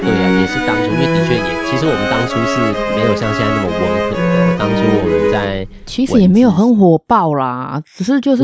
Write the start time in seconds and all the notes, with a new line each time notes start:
0.00 F#3 C#4 A#4 F#5
0.48 B3 D#4 B4
0.89 E3 G#5
0.96 E4
1.16 F#4
1.37 E4 G#4
1.62 C#5
1.83 C4 D#5 F#5
2.27 C#4 C#5 E5
2.72 G#3 C5 D#5
3.20 C#4 C#5 E5
3.66 G#3 C5 D#5
4.12 F3 B4 C#5
4.56 G3 D#4 A#4 D#5
5.03 G#3 G#4 B4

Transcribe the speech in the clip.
对啊，也是当初，因为的确也，其实我们当初是没有像现在那么温和的哦。当初我们在其实也没有很火爆啦，只是就是